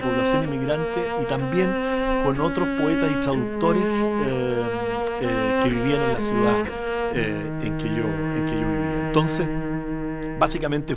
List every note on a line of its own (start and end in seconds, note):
0.00 0.44 C4
0.44 1.39 A#3
1.39 2.35 C4
2.35 3.30 C#4
3.34 4.29 G#3
4.29 5.23 A#3
5.23 5.70 C4
5.71 6.17 A#3
6.17 6.65 G#3
6.68 7.15 A#3
7.15 10.94 D#3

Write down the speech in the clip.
población inmigrante y también con otros poetas y traductores eh, eh, que vivían en la ciudad eh, en, que yo, en que yo vivía. Entonces, básicamente